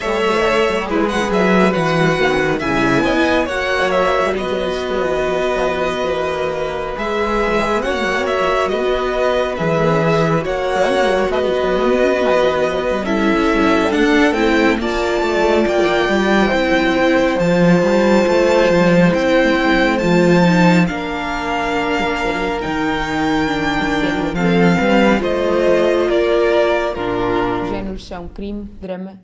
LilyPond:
<<
  \new Staff \with { instrumentName = "violin" } { \time 4/4 \tempo 4 = 69 e''4 e'16 fis''16 e''8 fis''4 gis''4 | fis''8 e''8 dis''2. | e''4 fis''8 e''8 dis''4 e''4 | fis''4 dis''2 e''4 |
fis''8 g''8 a''4 g''2 | a''2 g''4 a''4 | f''2 g''2 | f''4 dis''4 d''4 ais'4 | }
  \new Staff \with { instrumentName = "violin" } { \time 4/4 cis''4 b'2 e''8 dis''8 | cis''4 b'2.~ | b'4 cis''4 b'2 | cis''4 b'2 a'4~ |
a'4 d''2 c''4~ | c''1 | ais'1 | a'8 b'8 c''4 ais'4 f'4 | }
  \new Staff \with { instrumentName = "viola" } { \time 4/4 a'4 gis'4 fis'4 e'4 | fis'1 | gis'4 fis'2 gis'4 | fis'2. e'4 |
d'8 e'8 f'2 e'4 | f'2 e'4 f'8 dis'8 | d'2 dis'4 d'4 | c'4 f'2 d'4 | }
  \new Staff \with { instrumentName = "cello" } { \time 4/4 a4 gis8 fis8 e8 dis8 cis8 b8 | ais4 b2 ais4 | gis4 ais4 b4 e4 | ais4 b2 cis'4 |
d'8 c'8 ais8 a8 ais8 g8 c'4 | f8 g8 a8 f8 c'4 f4 | ais2 dis2 | f8 g8 a4 ais4 ais,4 | }
>>